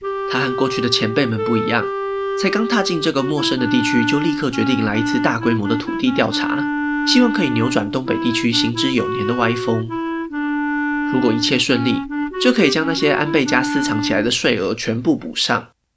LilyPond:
\new Staff \with { instrumentName = "clarinet" } { \time 4/4 \tempo 4 = 134 g'2. a'4 | g'2. fis'8 e'8 | d'2 cis'4 d'4 | e'8 d'8 e'8 cis'8 d'2~ |
d'2 e'4 d'8 e'8 | fis'2 e'4 d'4~ | d'2 cis'4 d'8 fis'8 | g'8 cis'8 fis'8 e'8 d'2 | }